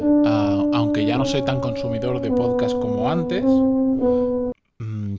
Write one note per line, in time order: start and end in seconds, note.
0.00 1.13 D4
1.16 2.28 C#4
2.28 3.41 B3
3.41 3.98 C4
4.00 4.52 B3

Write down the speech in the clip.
Ah, aunque ya no soy tan consumidor de podcast como antes, mm,